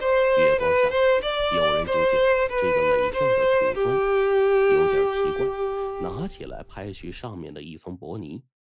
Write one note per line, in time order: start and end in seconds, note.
0.00 0.59 C5
0.59 0.90 B4
0.90 1.21 C5
1.22 1.84 D5
1.86 2.49 C5
2.49 3.11 B4
3.13 3.74 C5
3.74 6.24 G4